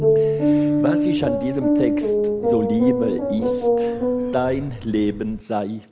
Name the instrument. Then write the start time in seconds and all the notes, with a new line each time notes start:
tuba
0.00 A3
0.39 D4
1.22 C#4
1.61 D4
2.01 G#3
2.43 A#3
2.79 B3
3.18 C#4
3.41 B3
3.61 A#3
3.99 B3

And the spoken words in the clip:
Was ich an diesem Text so liebe, ist, dein Leben sei